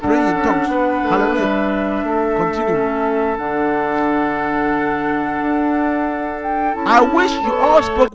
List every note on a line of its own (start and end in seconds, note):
0.00 0.34 D4
0.00 2.69 D4
0.00 0.68 A4
0.00 1.34 F#5
0.34 0.67 C#4
0.67 1.01 B3
0.67 2.05 B4
1.02 1.35 A3
1.34 2.03 G3
1.34 3.36 E5
2.03 3.38 A3
2.03 7.42 A4
2.69 3.36 C#4
3.37 5.40 D3
3.37 6.73 D4
3.37 6.40 F#5
5.41 6.75 D4
6.41 6.74 G5
6.73 7.42 C#4
6.73 7.41 E4
6.73 8.08 A5
7.41 7.75 B3
7.41 8.08 A4
7.41 8.08 C#5
7.75 8.08 A3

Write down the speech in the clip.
praying in tongues. Hallelujah. Continue. I wish you all spoke